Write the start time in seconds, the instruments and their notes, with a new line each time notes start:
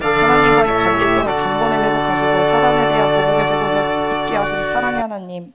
0.00 cello D3, trombone A4, oboe D5, violin F5
0.64 cello A2, oboe C#5, violin E5
0.97 trombone G4
1.25 cello D3, trombone F#4, oboe A4, violin D5
4.41 oboe F#4